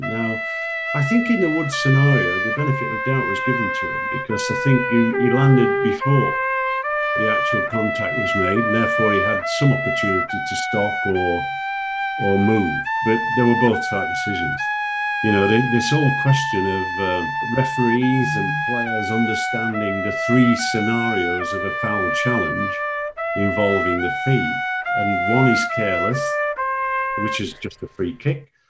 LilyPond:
\new Staff \with { instrumentName = "trumpet" } { \time 4/4 \tempo 4 = 70 e''2 d''4 c''4~ | c''4 b'4 g'4 c''4 | d''4 e''4 d''4 e''4 | fis''4 g''2 a''4 |
fis''4 gis''2 a''4~ | a''4 gis''4 fis''4 e''4 | fis''4 d''2 e''4 | fis''4 f''4 e''8 d''8 c''4 | }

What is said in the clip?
Now, I think in the Wood scenario, the benefit of doubt was given to him because I think you, he landed before the actual contact was made, and therefore he had some opportunity to stop or or move. But they were both tight decisions. You know, this whole question of uh, referees and players understanding the three scenarios of a foul challenge involving the feet and one is careless, which is just a free kick.